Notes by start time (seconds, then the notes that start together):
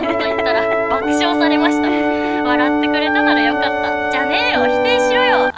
0.00 C#4 E4 A4 E5
1.01 D4 F#5
3.05 G5
3.53 C#4 F#5
4.53 B3 B4 G5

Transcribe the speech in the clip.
と言ったら 爆笑されました。笑ってくれたならよかった。じゃねえよ否定しろよ。